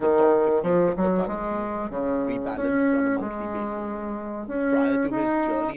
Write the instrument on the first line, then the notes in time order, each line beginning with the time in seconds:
bassoon
0.00 D#3
0.62 F3
0.96 F#3
1.27 G#3
1.90 C#3
2.56 C#4
3.20 G#3
4.47 C#4
5.10 D#4